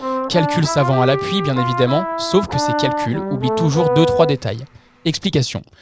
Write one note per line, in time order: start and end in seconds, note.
0.00 0.31 C4
0.31 0.62 D4
0.63 0.78 E4
0.78 0.91 F4
0.91 1.53 G4
1.55 1.86 F4
1.86 2.48 E4
2.51 3.10 D4
3.10 3.39 G3
3.39 3.70 A3
3.73 4.35 B3